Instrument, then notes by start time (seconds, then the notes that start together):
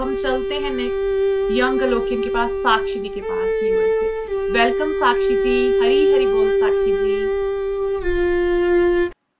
viola
0.02 G4
3.21 A4
4.27 G4
8.02 F4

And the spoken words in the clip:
हम चलते हैं नेक्स्ट यंग अलोकियन के पास, साक्षी जी के पास यूएसए वेलकम साक्षी जी हरी हरी बोल Sakshi ji.